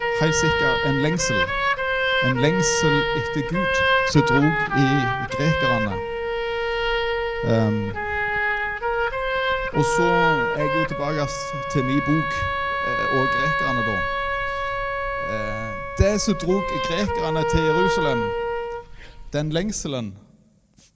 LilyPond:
\new Staff \with { instrumentName = "oboe" } { \time 4/4 \tempo 4 = 102 ais'2 c''8 cis''8 c''4 | ais'2 c''4 ais'8 gis'8 | g'4 c''4 ais'2~ | ais'4. gis'4. ais'8 c''8~ |
c''8 ais'4. c''8 cis''4.~ | cis''1~ | cis''1 | c''4 ais'2. | }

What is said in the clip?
helt sikkert en lengsel. En lengsel etter Gud som drog i grekerne. Um, og så er jeg jo tilbake til min bok eh, og grekerne, da. Eh, det som drog grekerne til Jerusalem, den lengselen,